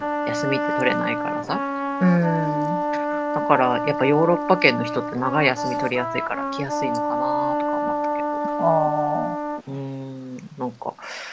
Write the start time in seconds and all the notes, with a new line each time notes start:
0.00 D4
1.48 C#4
2.20 D4
5.20 C#4
5.54 D4
5.94 E4
6.31 C#4
6.66 D4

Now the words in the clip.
休みって取れないからさ。うん。だからやっぱヨーロッパ圏の人って長い休み取りやすいから来やすいのかなとか思ったけど。ああうーんなんか